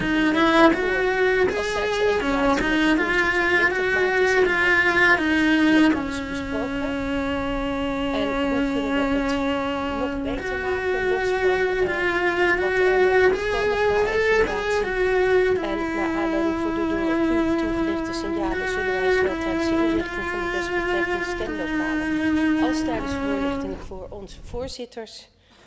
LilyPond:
\new Staff \with { instrumentName = "cello" } { \time 4/4 \tempo 4 = 81 dis'8 e'8 fis'4 gis'4 cis'8 dis'8 | f'4 fis'4 f'4 dis'4 | cis'1~ | cis'2 fis'2 |
f'4 fis'4 gis'4 a'8 gis'8 | fis'4 e'2.~ | e'4 fis'4 e'4 f'4~ | f'4 dis'2 cis'4 | }